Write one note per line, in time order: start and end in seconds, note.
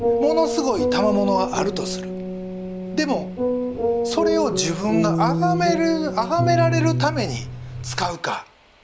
0.00 0.75 A#3
0.77 1.52 B3
1.53 3.37 F#3
3.37 3.74 B3
3.78 4.15 A#3
4.15 4.50 G#3
4.50 4.88 F#3
4.89 5.62 E3
5.62 6.37 F#3
6.37 7.12 B2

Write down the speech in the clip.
ものすごい賜物があるとする。でもそれを自分が崇める崇められるために使うか